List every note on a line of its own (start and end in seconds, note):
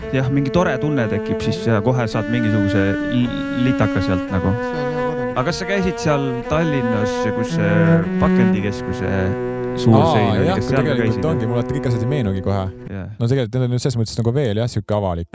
0.00 2.12 A3
2.12 3.19 D4
3.24 4.29 C#4
4.29 5.36 B3
5.37 6.44 A#3
6.44 7.50 B3
7.50 8.03 E3
8.05 8.58 F#3
8.58 12.86 B2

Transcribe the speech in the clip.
jah, mingi tore tunne tekib siis Mhm. ja kohe saad mingisuguse li- litaka sealt nagu. see on hea korralik. aga kas sa käisid seal Tallinnas, kus see pakendikeskuse suur sein oli, kas seal ka käisid? ongi, mul vaata kõik asjad ei meenugi kohe. jah, no tegelikult need on nüüd selles mõttes nagu veel jah, sihuke avalik.